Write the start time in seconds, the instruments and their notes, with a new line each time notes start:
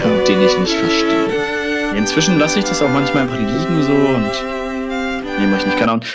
0.00 cello B3, viola F#4, violin B4 D5
0.64 cello C#4, viola E4, violin A4 E5
1.28 viola D4, cello D4, violin F#5
1.96 cello B3, violin G4 G5
2.62 violin F5
3.26 cello C4, viola C4, violin E5
4.88 violin F5
5.22 cello B3, viola D4, violin G5